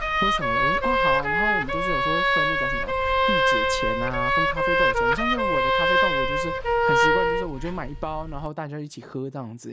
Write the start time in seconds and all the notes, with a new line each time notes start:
0.00 D#5
0.40 C#5
0.81 C5
1.23 G#4
1.68 C#5
2.86 C5
4.12 C#5
4.56 C5
4.94 A#4
5.17 D#5
5.37 C5
6.64 A#4